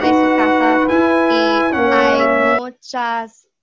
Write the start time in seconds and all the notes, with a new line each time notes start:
0.00 D#4 F#4 B4 F#5
0.88 E4 G#5
1.71 A#3 C#4 F#5
1.77 C#5
2.18 E5